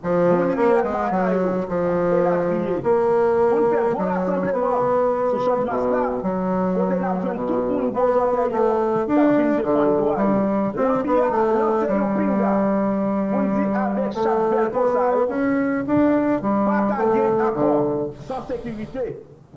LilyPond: \new Staff \with { instrumentName = "bassoon" } { \time 4/4 \tempo 4 = 106 f4 ais8 gis8 fis4 f4~ | f4 ais2 fis4 | b2 b,4 fis4~ | fis4 b,4 b4 a4 |
d'4 d4 g4 c'8 b8 | a4 g2.~ | g4 a4 b4 cis'4 | d'4 g4 a4 d4 | }